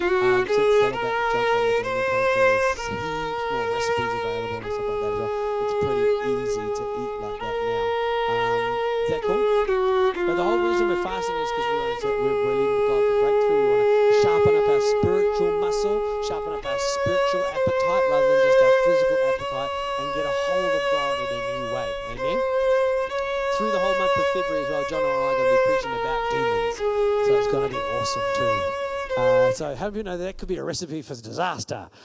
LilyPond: \new Staff \with { instrumentName = "violin" } { \time 4/4 \tempo 4 = 65 fis'8 gis'8 ais'4 c''4 ais'4~ | ais'4 gis'2. | ais'2 gis'8 fis'8 f'4 | ais'4 gis'2.~ |
gis'2 cis''4 c''4~ | c''4 cis''2. | c''4 cis''2 c''4 | ais'4 gis'4 cis''4. c''8 | }